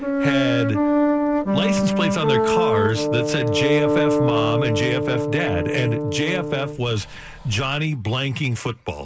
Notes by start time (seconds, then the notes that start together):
0.00 C#4
0.72 D4
1.44 G3
2.20 A3
2.92 D3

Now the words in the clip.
had license plates on their cars that said JFF mom and JFF dad, and JFF was Johnny blanking football.